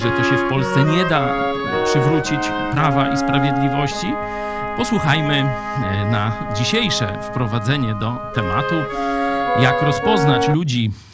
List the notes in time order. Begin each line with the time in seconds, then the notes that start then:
0.00 C#4 F4 G#4 C#5
0.54 F#3 F#4 A#4
0.82 C5 D#5
1.10 C#3 G#4 C#5 F5
1.55 C#5
1.66 D#3 F#4 F#5
2.23 G#3 D#4 C5
2.75 C#3 C#4 G#4 F5
3.88 G#3 C4 D#5
8.31 G#4 C5
8.88 C#4 C#5 F5
9.44 B3
10.00 A#3 C#4 F#5